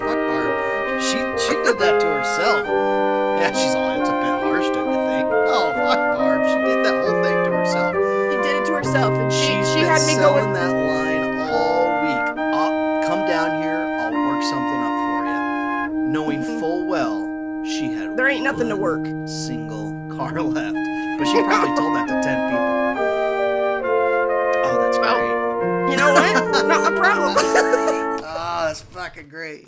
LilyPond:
<<
  \new Staff \with { instrumentName = "trumpet" } { \time 4/4 \tempo 4 = 68 dis''2 f''4 g''4~ | g''2 f''4 dis''4 | d''8 dis''16 f''16 d''4 c''2 | dis''4 f''4 g''2 |
ais''4~ ais''16 gis''8. g''2~ | g''2.~ g''8 gis''8 | ais''4 gis''4 g''4 f''8 dis''8 | d''4 c''4 ais'4 a'4 | }
  \new Staff \with { instrumentName = "horn" } { \time 4/4 ais'4 c''2 b'4 | c''2~ c''8 d''4 c''8~ | c''4 b'4 g'2~ | g'4 ais'2.~ |
ais'1~ | ais'1~ | ais'4 dis''8 d''8 dis''8 d''8 c''4~ | c''8 ais'4 a'4 g'16 f'16 e'4 | }
  \new Staff \with { instrumentName = "trombone" } { \time 4/4 g'2 gis'4 d'4 | dis'8 f'8 g'8 dis'4 d'8 dis'8 g'8 | gis'8 d'8 g'8 f'8 dis'2~ | dis'4 d'4 dis'2 |
f'2 dis'2~ | dis'1 | f'4 dis'8 f'8 g'4 f'4~ | f'4.~ f'16 dis'16 d'8 e'16 d'16 cis'4 | }
  \new Staff \with { instrumentName = "tuba" } { \time 4/4 dis'8 cis'8 c'8 ais8 gis4 g4 | c'8 d'8 dis'8 c'8 a8 b8 c'4 | f4 g4 c2 | c'4 ais4 dis'2 |
d'2 dis'2~ | dis'4 dis2 dis'4 | d'4 c'4 ais4 a4 | ais4 f4 g4 a4 | }
>>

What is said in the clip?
Fuck Barb. She she did that to herself. Yeah, she's all. It's a bit harsh, don't you think? Oh, fuck Barb. She did that whole thing to herself. She did it to herself, and she She's she been had me selling going. that line all week. i come down here. I'll work something up for you. knowing mm-hmm. full well she had. There ain't nothing to work. Single car left, but she probably told that to ten people. Oh, that's Oh. great. You know what? Not my problem. Oh, that's fucking great.